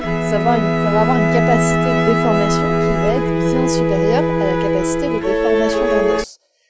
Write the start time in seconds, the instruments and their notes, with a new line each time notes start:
0.00 cello E3, viola B3, violin G#4 E5
3.14 viola E4, violin B4
5.21 cello A3, violin A4 C#5
5.72 violin G#4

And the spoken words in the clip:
ça va, avoir une capacité de déformation qui va être bien supérieure à la capacité de déformation d'un os.